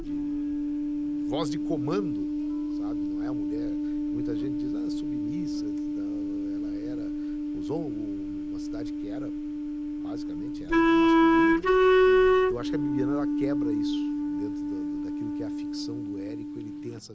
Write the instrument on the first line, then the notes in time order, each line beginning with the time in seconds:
clarinet
0.00 D4
10.69 E4
11.63 F#4
12.51 D4